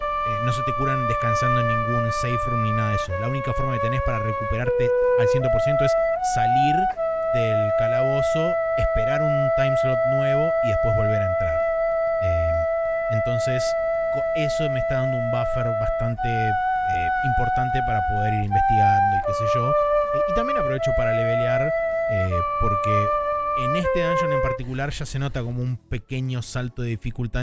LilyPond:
\new Staff \with { instrumentName = "flute" } { \time 4/4 \tempo 4 = 78 d''1 | cis''2 b'4 e''4 | fis''4 e''2.~ | e''1~ |
e''1~ | e''4 fis''2. | g''4 d''2 e''4~ | e''4 d''2 c''4 | }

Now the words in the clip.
eh, no se te curan descansando en ningún safe room ni nada de eso. La única forma que tenés para recuperarte al 100% es salir del calabozo, esperar un time slot nuevo y después volver a entrar. Eh, entonces, eso me está dando un buffer bastante eh, importante para poder ir investigando y qué sé yo. Y también aprovecho para levelear eh, porque en este dungeon en particular ya se nota como un pequeño salto de dificultad.